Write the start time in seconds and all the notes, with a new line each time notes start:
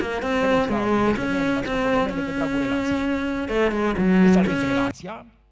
0.00 A#3
0.22 C4
0.68 G#3
1.16 C#4
1.65 C4
2.09 C#4
3.48 A3
3.71 G#3
3.97 F#3
4.46 C#4